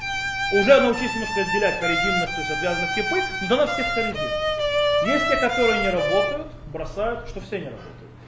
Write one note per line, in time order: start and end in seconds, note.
0.00 0.92 G5
0.92 1.81 A5
1.81 2.26 F5
2.26 3.63 G5
3.66 4.12 F5
4.14 4.59 D#5
4.59 5.05 D5
5.05 5.49 E5
5.49 5.94 F5
5.97 6.42 D5